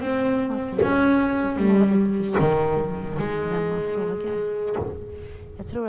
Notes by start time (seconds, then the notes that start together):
0.00 C4
0.82 C#4
1.56 G3
2.39 D#3
3.18 G#3